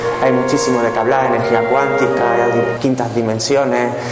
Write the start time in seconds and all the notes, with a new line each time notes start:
0.00 A#3 F4 A#4 C#5
1.02 C5
1.40 A#4 C#5 F5
1.74 G#3
2.05 G3 D#5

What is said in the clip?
hay muchísimo de que hablar, energía cuántica, quintas dimensiones.